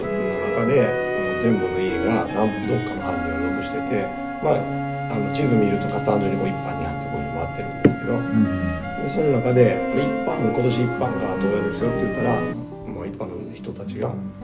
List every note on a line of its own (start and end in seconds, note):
0.00 0.39 G#3
0.00 0.75 G#4
0.00 1.50 B4
0.00 0.77 E5
0.40 0.74 A#3
0.74 1.48 B3
0.74 1.87 F#4
0.74 1.50 D#5
1.48 1.86 D#4
1.48 2.25 A#4
1.48 2.25 F#5
1.87 2.27 C#4
1.87 2.24 E4
2.24 2.62 C4
2.24 2.99 D#4
2.24 9.56 G#4
2.24 2.63 G#5
2.62 2.96 G#3
2.62 2.99 F#5
2.96 4.46 C#4
2.96 9.56 C#4
2.96 8.43 F5
4.51 8.04 C#3
8.04 9.17 C#4
8.43 8.81 D#5
8.82 11.04 F5
9.19 9.56 C4
9.56 9.93 A#3
9.56 10.29 C4
9.56 10.31 C5
9.93 10.31 A3
10.29 10.70 A#3
10.29 12.17 C#4
10.29 11.07 F4
10.70 11.07 G#3
11.04 11.43 F#3
11.04 11.79 A#4
11.04 11.43 A#4
11.43 11.81 F3
11.43 11.80 G#4
11.80 12.17 D#3
11.80 12.17 G4
11.80 12.53 D#5
12.17 12.53 F3
12.17 12.53 B3
12.17 12.53 G#4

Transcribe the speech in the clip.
の中でもう全部の家が何どっかの藩には属しててまああの地図見ると単純にこう一般二藩ってこういうふうに回ってるんですけど、うんうんでその中で、まあ、一般今年一般が東屋ですよって言ったらもう一般の人たちが